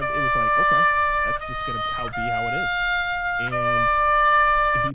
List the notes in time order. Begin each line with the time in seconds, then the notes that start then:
0.00 D5
1.39 D#5
2.12 F5
3.51 D5